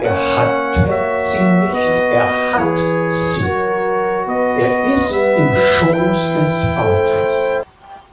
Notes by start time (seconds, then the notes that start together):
0.00 A#3 C#5 F#5
0.08 C#4
0.87 F#4 E5
1.69 B3 B4 D#5
2.55 E3 G#4 C#5
3.41 F#3 F#4 A#4
4.25 B3 B4 D#5
5.09 G3 B3 E5
5.54 F#3
5.92 E3 E4 G5
6.81 A3 C5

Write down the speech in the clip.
er hatte sie nicht, er hat sie. Er ist im Schoß des Vaters.